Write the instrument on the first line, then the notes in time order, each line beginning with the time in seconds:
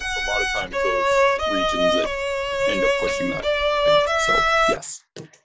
violin
0.00 F#5
0.72 C#5
1.38 D#5
2.05 C#5
3.42 D5
4.06 E5